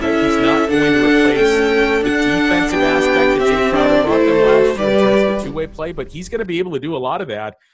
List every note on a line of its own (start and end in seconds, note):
0.00 0.68 C#4
0.00 0.68 E4
0.00 2.72 A4
0.00 0.69 E5
0.68 1.34 D4
0.68 1.36 D4
0.68 1.35 F#5
1.34 2.04 A3
1.34 2.01 C#4
1.34 2.03 G5
2.01 2.69 D4
2.01 3.38 D4
2.01 2.70 F#5
2.70 3.37 B3
2.70 4.05 G4
2.70 3.38 G5
3.37 4.06 C4
3.37 3.72 C4
3.37 3.73 E5
3.72 4.05 D4
3.72 4.09 D5
4.05 4.74 A3
4.05 4.39 E4
4.05 4.74 A4
4.05 4.78 C5
4.41 4.75 F#4
4.74 5.42 G3
4.74 5.45 G4
4.74 5.45 B4
4.74 5.46 D5